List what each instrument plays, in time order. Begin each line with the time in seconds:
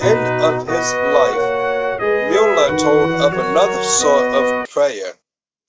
0.00 tuba B2, trombone D#4, horn F#4, trumpet B4
0.66 tuba B3, trombone F#4, horn B4, trumpet D#5
1.32 tuba A#3, horn C#5, trumpet F#5
1.98 tuba G#3, trombone G#4, horn B4, trumpet D#5
2.34 trumpet E5
2.67 tuba D#3, trombone F#4, trumpet F#5
3.00 tuba E3
3.29 tuba F#3, horn A#4, trumpet C#5
3.98 tuba B3, horn B4, trumpet D#5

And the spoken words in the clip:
end of his life, Mueller told of another sort of prayer